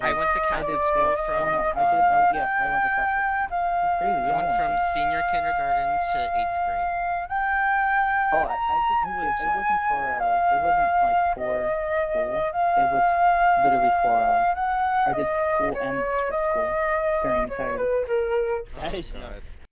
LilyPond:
\new Staff \with { instrumentName = "flute" } { \time 4/4 \tempo 4 = 103 dis''4 d''4 dis''4 f''4 | g''2 f''2~ | f''1~ | f''8 g''2 ais''4 gis''8~ |
gis''4. f''2 dis''8~ | dis''4. f''2~ f''8~ | f''4 fis''4 dis''4 cis''4 | dis''2 cis''8 b'8 ais'4 | }